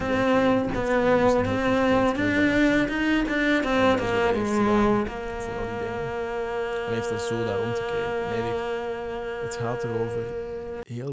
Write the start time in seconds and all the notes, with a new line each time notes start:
0.00 C4
0.74 B3
1.45 C4
2.15 D4
2.88 D#4
3.28 D4
3.63 C4
3.98 A#3
4.34 G#3
5.07 A#3